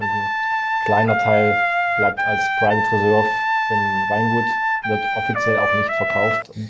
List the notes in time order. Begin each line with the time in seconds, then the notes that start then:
0.00 A5
1.07 F5
2.16 G5
2.69 A5
4.82 G5
5.34 D5
5.88 E5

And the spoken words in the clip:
Und ein kleiner Teil bleibt als Private Reserve im Weingut, wird offiziell auch nicht verkauft.